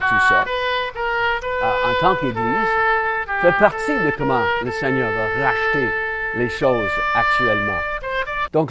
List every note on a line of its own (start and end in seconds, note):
0.00 0.45 F#4
0.45 0.92 B4
0.94 1.41 A#4
1.42 2.34 B4
2.34 3.26 A4
3.26 3.71 G4
3.71 4.17 A4
4.19 4.65 A#4
4.66 6.61 A4
6.61 8.00 D5
8.02 8.25 C5
8.26 8.48 D5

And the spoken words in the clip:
tout ça, en tant qu'Église, fait partie de comment le Seigneur va racheter les choses actuellement. Donc,